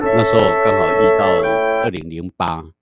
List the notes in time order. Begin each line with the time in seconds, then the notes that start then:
0.00 C#4 A4 C#5 E5
0.95 A3
1.42 E4 G5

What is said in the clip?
那时候刚好遇到二零零八